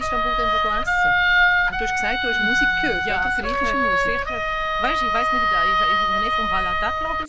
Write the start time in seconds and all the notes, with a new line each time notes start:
0.00 D#5
0.86 F5
1.71 F#5
3.43 C#5
4.25 D#5